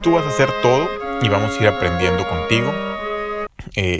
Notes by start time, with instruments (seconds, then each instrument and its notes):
0.00 bassoon G#3, clarinet G#4, oboe C5, flute D#5
0.99 bassoon C#4, oboe C#5, flute F5
1.74 bassoon C4
1.97 bassoon A#3, clarinet A#4
2.25 bassoon G#3
2.48 bassoon G3, flute D#5
2.96 bassoon G#3, clarinet G#4